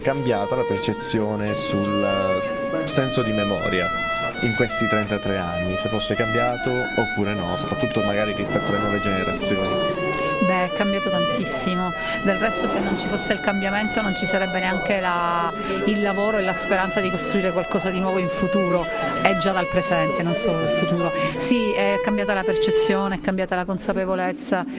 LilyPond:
\new Staff \with { instrumentName = "violin" } { \time 4/4 \tempo 4 = 83 ais'2 cis''2 | dis''4 e''4 fis''8 e''8 dis''4~ | dis''8 e''8 fis''4 dis''4.~ dis''16 e''16~ | e''4 d''8. cis''4 d''4 e''16~ |
e''4.~ e''16 fis''2~ fis''16~ | fis''8. e''2.~ e''16~ | e''4 cis''4 e''4 cis''4 | d''4 cis''8 b'4. a'4 | }